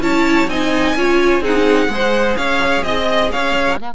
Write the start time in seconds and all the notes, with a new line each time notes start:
0.00 C#4 E4 C#5 A5
0.46 C4 D#4 D#5 G#5
0.95 C#4 F4 C#5
1.40 C4 D#4 G#4 F#5
1.88 G#3 G#4 C5
2.36 C#4 C#5 F5
2.83 C4 D#5
3.31 C#4 C#5 F5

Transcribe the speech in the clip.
lui cea mai mieroasă, eram hotărât. Dacă mi-ar fi cerut scrisoarea,